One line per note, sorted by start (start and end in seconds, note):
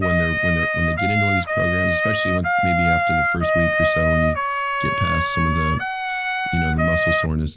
0.01 0.97 D#5
0.97 1.45 F5
1.46 2.43 D#5
2.43 3.40 F5
3.40 4.35 D#5
4.35 5.79 C#5
5.79 6.76 F#5
6.77 7.26 D#5